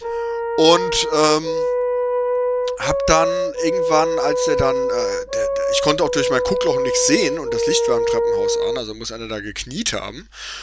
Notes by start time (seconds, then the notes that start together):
0.01 A#4
1.42 B4
2.80 C#5
3.54 B4
5.27 C#5
6.02 B4
7.43 A#4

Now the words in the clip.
Und ähm, hab dann irgendwann, als der dann, äh, der, der, ich konnte auch durch mein Guckloch nichts sehen und das Licht war im Treppenhaus an, also muss einer da gekniet haben.